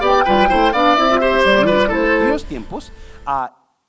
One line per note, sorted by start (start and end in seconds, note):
0.00 0.24 B3
0.00 0.24 G4
0.00 0.24 D5
0.00 0.73 G5
0.24 0.50 G3
0.24 0.47 F4
0.24 0.48 B4
0.47 0.72 A3
0.47 0.71 E4
0.47 0.72 C5
0.72 0.96 B3
0.72 0.97 D4
0.72 1.19 D5
0.72 0.95 F5
0.95 1.44 C4
0.95 1.08 E4
0.95 1.42 E5
1.09 1.20 F4
1.20 1.66 G4
1.20 1.66 C5
1.44 1.89 G3
1.44 1.92 D5
1.66 1.87 F4
1.66 1.88 B4
1.87 2.37 A3
1.87 2.34 E4
1.87 2.35 A4
1.87 2.40 C5